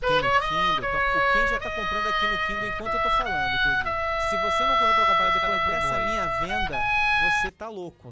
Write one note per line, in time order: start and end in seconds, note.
0.02 0.22 B4
0.22 0.40 C#5
0.40 0.81 D#5
0.81 1.60 C#5
1.60 2.82 D#5
2.84 3.24 E5
3.24 3.84 F#5
3.84 6.48 E5
6.48 6.68 F#5
6.72 7.49 G#5